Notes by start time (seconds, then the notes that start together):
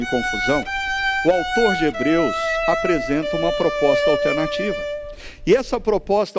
0.00 F#5
0.65 G5
1.29 F#5
1.93 E5
3.21 D5